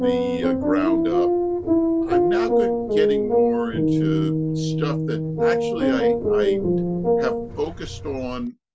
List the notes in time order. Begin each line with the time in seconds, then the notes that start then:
0.00 B3
0.42 C4
0.62 D4
0.82 E4
1.11 F4
1.66 E4
2.10 F4
2.48 A#3
2.88 G#3
3.29 A#3
3.73 D#3
5.37 A#3
5.79 C4
5.99 A#3
6.23 G#3
6.42 G3
6.63 F3
7.03 A#3